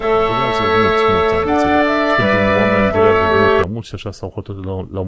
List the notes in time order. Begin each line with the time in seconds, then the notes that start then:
0.00 A3 A4 C#5 E5
1.44 D4 D5 F#5
1.86 E5
2.19 G3 B4
2.91 A3 A4 C#5
3.30 G4